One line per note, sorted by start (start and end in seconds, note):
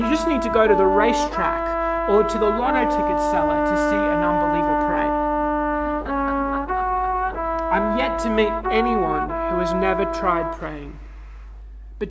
0.00 0.65 E4
0.65 1.30 D4
1.31 2.62 E4
2.62 6.05 D4
6.06 6.68 C#4
6.68 7.33 F#4
7.34 8.64 E4
8.64 9.28 F#4
9.28 10.59 E4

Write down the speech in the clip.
you just need to go to the racetrack or to the lotto ticket seller to see an unbeliever pray. I'm yet to meet anyone who has never tried praying. But